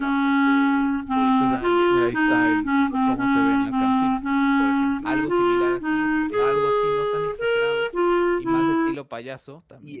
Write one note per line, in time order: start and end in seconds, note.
0.00 1.04 C#4
1.07 1.60 C4
1.60 2.11 F4
2.11 2.63 D#4
2.63 2.89 C#4
2.90 3.16 C4
3.16 3.68 C#4
3.68 4.21 C4
4.21 5.00 C#4
5.02 5.27 D#4
5.27 5.79 F4
5.79 6.30 D#4
6.30 7.35 G#4
7.38 7.91 A#4
7.93 8.42 F4
8.42 8.94 E4